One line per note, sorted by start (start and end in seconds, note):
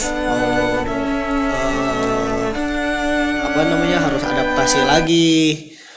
0.00 0.85 B3
0.00 0.83 D4
0.00 4.23 A4
0.00 0.85 F#5
0.83 2.52 C#4
0.83 1.70 C#4
0.83 2.53 E5
1.70 2.55 A3
2.52 5.06 D4
2.52 3.37 D4
2.52 4.22 F#5
3.37 4.21 C#4
4.23 5.07 B3
4.23 5.07 B4
4.23 5.07 G5